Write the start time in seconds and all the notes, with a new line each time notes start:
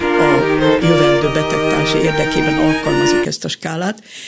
0.00 A#3 D4 F4 A#4
0.38 D#3 D#4 G4
0.58 A4 C5
0.80 A#3 F4 A#4 D5
1.21 D#3 G4 D#5
2.05 D#4 G5
2.45 D#4
2.67 G#5
2.83 D4 F4 A#5